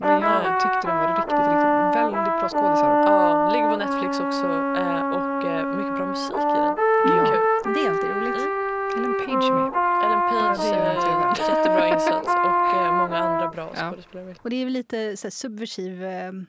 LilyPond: \new Staff \with { instrumentName = "trombone" } { \time 4/4 \tempo 4 = 142 d'8 e'8 fis'4 e'4 d'4~ | d'4 e'4 d'2~ | d'4 cis'2.~ | cis'2. d'4 |
a'2 g'2~ | g'2 c'4 f'4~ | f'4 dis'4 f'4 dis'4~ | dis'4 f'2 e'4 | }